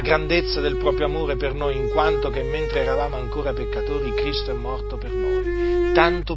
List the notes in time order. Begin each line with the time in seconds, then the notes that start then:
0.00 F#4
1.58 G#4
2.34 A#4
3.09 G#4
5.07 F#4
5.43 F4